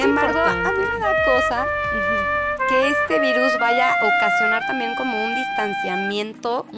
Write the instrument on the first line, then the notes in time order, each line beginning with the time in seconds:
trumpet
0.00 A#4
1.03 D#5
1.56 D5
2.58 C5
2.81 D5
3.09 D#5
3.59 F5
4.60 G5